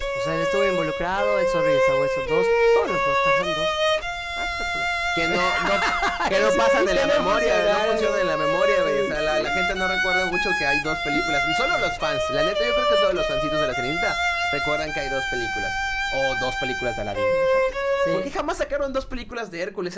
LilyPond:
\new Staff \with { instrumentName = "violin" } { \time 4/4 \tempo 4 = 105 cis''2 c''2 | ais'4 cis''4 dis''4 f''4~ | f''2. cis''4 | dis''2 cis''2 |
dis''8 f''8 fis''4 gis''4 f''4~ | f''4 dis''4 d''4 dis''4 | f''2 g''2~ | g''2 c''4 cis''4 | }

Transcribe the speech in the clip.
O sea, él estuvo involucrado, el Zorro y el Sabueso 2, todos los dos, Tarzan 2. Ah, culo. Que no, no, que no pasan en la memoria, no funcionan en la memoria, güey. O sea, la, la gente no recuerda mucho que hay dos películas. Solo los fans. La neta, yo creo que solo los fancitos de la Sirenita recuerdan que hay dos películas. O dos películas de Aladdin, ya sabes. Sí. ¿Por qué jamás sacaron dos películas de Hércules?